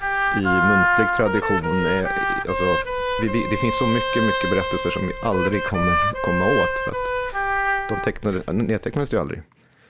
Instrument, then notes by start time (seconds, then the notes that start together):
oboe
0.00 G4
0.43 F4
1.24 A#4
1.41 A4
1.62 A#4
2.03 G4
2.47 C5
2.85 B4
3.26 C5
5.31 B4
5.50 C5
5.73 D5
6.13 C5
6.92 B4
7.32 G4